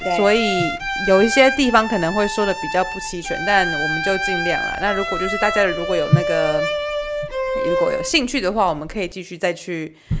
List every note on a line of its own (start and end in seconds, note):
0.00 0.79 F5
0.79 1.60 G5
1.62 3.23 A5
3.23 4.85 G5
4.85 5.66 E5
5.66 7.28 D5
7.30 8.12 C5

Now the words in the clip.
所以有一些地方可能会说的比较不齐全，但我们就尽量啦。那如果就是大家如果有那个如果有兴趣的话，我们可以继续再去